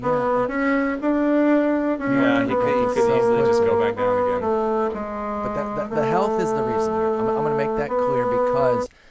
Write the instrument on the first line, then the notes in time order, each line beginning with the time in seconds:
bassoon
0.02 B3
0.48 C#4
1.01 D4
1.99 C#4
2.48 B3
2.94 A#3
3.96 B3
4.40 A3
4.94 G#3
5.89 A3
7.87 B3